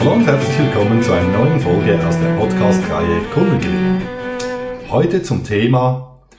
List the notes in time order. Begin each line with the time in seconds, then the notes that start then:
0.00 A3
0.81 B3
1.63 E3
2.42 F#3
2.84 G#3
3.24 A#3
3.60 F#3
4.03 B3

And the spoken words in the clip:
Hallo und herzlich willkommen zu einer neuen Folge aus der Podcast-Reihe Kunden gewinnen. Heute zum Thema,